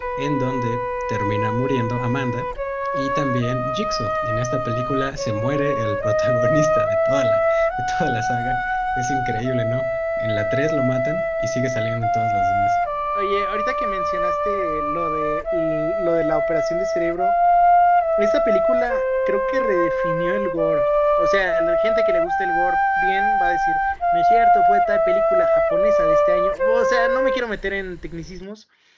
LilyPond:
\new Staff \with { instrumentName = "flute" } { \time 4/4 \tempo 4 = 70 b'2. cis''4 | dis''2 cis''4 dis''4 | e''4 fis''2 e''4~ | e''2 f''4 d''4~ |
d''2 e''2 | f''4 e''4 c''2 | d''4 e''4 g''2 | f''4 e''4 d''4 c''4 | }